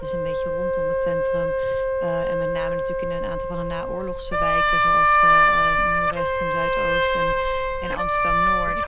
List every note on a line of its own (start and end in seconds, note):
0.00 4.31 C5
4.31 6.12 D5
6.14 7.96 C5
7.96 8.87 D5